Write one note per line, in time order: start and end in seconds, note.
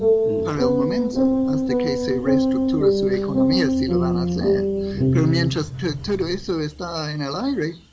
0.00 0.55 A3
0.58 1.13 B3
1.15 1.68 C4
1.68 2.23 B3
2.25 2.79 C4
2.79 3.34 G3
3.34 3.87 C4
3.87 4.42 F3
4.42 4.97 G3
4.99 5.54 C3